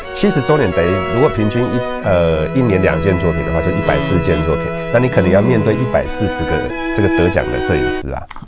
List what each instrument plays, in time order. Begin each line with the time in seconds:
0.00 cello A#3, viola F#4, violin C#5 F#5
0.71 violin E5
1.35 cello B3, violin B4 D#5
2.02 cello E3, viola G#4, violin E5
5.37 cello G#3
6.03 cello B3, viola D#4, violin F#5
6.68 viola E4, cello E4, violin G#5
7.35 cello D#4, viola F#4, violin F#5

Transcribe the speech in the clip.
七十周年等于，如果平均一呃一年两件作品的话，就一百四十件作品。那你可能要面对一百四十个这个得奖的摄影师啊，